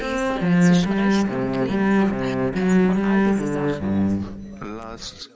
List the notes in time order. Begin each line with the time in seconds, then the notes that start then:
0.00 C4
0.40 F3
0.85 G3
1.28 C3
1.68 G3
2.10 C3
2.54 F#3
2.95 G3
3.38 D3
3.80 G2